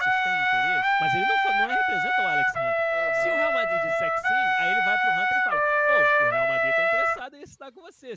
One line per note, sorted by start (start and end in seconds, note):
0.00 0.83 F#5
0.83 1.67 G5
1.68 2.53 F#5
2.54 4.23 E5
4.23 5.50 F#5
5.50 6.31 D5
6.31 7.16 E5